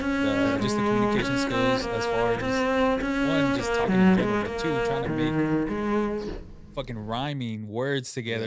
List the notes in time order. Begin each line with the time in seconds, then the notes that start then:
0.00 C#4
0.59 G#3
1.21 C#4
1.50 C4
1.80 A#3
2.40 C4
3.01 C#4
3.59 A#3
3.88 F#3
4.20 G#3
4.45 A#3
5.07 D#3
5.68 G#3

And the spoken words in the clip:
the Yeah. just the communication skills as far as one, just talking in general, but two, trying to make fucking rhyming words together.